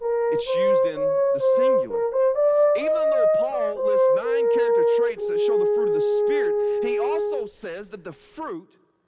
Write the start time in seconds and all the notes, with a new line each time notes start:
0.00 A#4
0.46 C5
0.93 C#5
1.40 C5
1.90 A#4
2.12 C5
2.35 D5
2.80 D#5
3.51 D5
3.75 C5
4.22 A#4
5.16 G#4